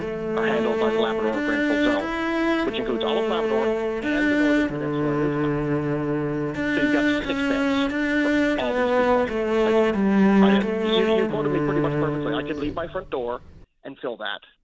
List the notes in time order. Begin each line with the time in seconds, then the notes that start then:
0.00 A3
1.33 D4
1.99 E4
2.68 A3
4.03 D4
4.69 D3
6.54 D4
7.24 C#4
7.90 D4
8.60 B3
9.28 A3
9.93 G3
10.62 A3
11.29 D3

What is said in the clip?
are handled by the Labrador Grenfell zone, which includes all of Labrador and the Northern Peninsula and Newfoundland. So you've got six beds for all these people. Like I, you, you quoted me pretty much perfectly. I could leave my front door and fill that